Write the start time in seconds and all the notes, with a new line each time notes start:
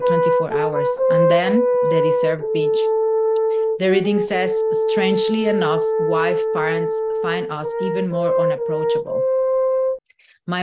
0.00 B4
0.50 A4
0.73 B4
0.97 C5
1.42 B4
2.39 A4
3.81 F#4
4.03 G#4
4.29 A4
7.61 A#4
8.10 C5
8.57 A#4
9.05 C5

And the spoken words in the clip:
24 hours and then the deserved binge. The reading says, strangely enough, wife parents find us even more unapproachable. My